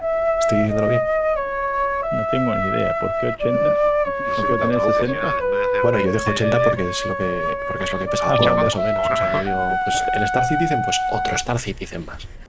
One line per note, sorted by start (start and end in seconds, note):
0.00 0.67 E5
0.68 1.35 D#5
1.35 2.02 C#5
2.02 3.37 E5
3.39 4.04 D5
4.04 4.70 C#5
4.70 5.03 D5
5.06 5.40 C#5
5.40 6.05 B4
6.05 6.38 C#5
6.41 6.74 D5
6.75 8.05 C#5
8.05 8.73 D5
8.76 9.43 E5
9.44 11.46 F#5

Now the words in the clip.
¿estoy diciéndolo bien? No tengo ni idea. ¿Por qué 80? Yo No puede tener tampoco. 60. Después de hacer Bueno, yo dejo 20 80 porque es lo que, porque es lo que he pesado, Ah, más o menos. O sea, yo digo, pues el Star Citizen, pues otro Star Citizen más.